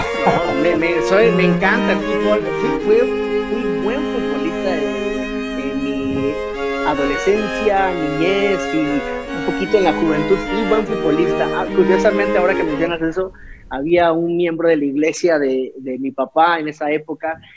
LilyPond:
<<
  \new Staff \with { instrumentName = "violin" } { \time 4/4 \tempo 4 = 149 f''2 cis''2 | dis''4 cis''8 c''8 ais'4 gis'4~ | gis'4. dis''2~ dis''8~ | dis''1~ |
dis''16 f''4 fis''4 gis''4 f''8.~ | f''2. fis''4~ | fis''4 f''2 dis''4~ | dis''4 ais'4 c''4 ais'8 c''16 cis''16 | }
  \new Staff \with { instrumentName = "violin" } { \time 4/4 cis''4 c''4 ais'4 gis'4 | ais'4 gis'4 g'4 gis'4~ | gis'1~ | gis'2.~ gis'16 c''8.~ |
c''16 cis''2 dis''4 cis''8.~ | cis''1 | b'2 ais'8 gis'8 g'4~ | g'4 ais'4 gis'2 | }
  \new Staff \with { instrumentName = "viola" } { \time 4/4 ais'4 f'2. | dis'2~ dis'8 cis'8 c'4~ | c'1~ | c'2.~ c'16 gis'8.~ |
gis'4~ gis'16 ais'4 gis'4.~ gis'16~ | gis'2. cis'4 | dis'2 d'4 ais4~ | ais4 dis'2 f'8 cis'8 | }
  \new Staff \with { instrumentName = "cello" } { \time 4/4 ais4 a4 ais4 f4 | g4 gis4 dis4 gis4~ | gis1~ | gis1~ |
gis16 cis'4 c'8 ais8 c'4 cis'8.~ | cis'2 b4 ais4 | gis2 ais4 dis4~ | dis4 g4 gis4 cis'8 ais8 | }
>>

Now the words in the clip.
No, me, soy, me encanta el fútbol. Fui, fui, buen futbolista eh, en mi adolescencia, niñez y un poquito en la juventud. Fui buen futbolista. Ah, curiosamente, ahora que mencionas eso, había un miembro de la iglesia de, mi papá en esa época,